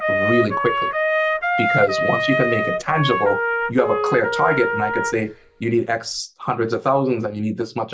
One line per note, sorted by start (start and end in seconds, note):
0.00 0.47 D#5
0.50 0.92 C#5
0.92 1.39 D#5
1.41 1.88 F5
1.88 2.82 D#5
2.85 3.25 C#5
3.25 3.72 A#4
3.77 4.23 G#4
4.23 5.17 A#4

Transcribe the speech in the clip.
really quickly. Because once you can make it tangible, you have a clear target. And I could say, you need X hundreds of thousands and you need this much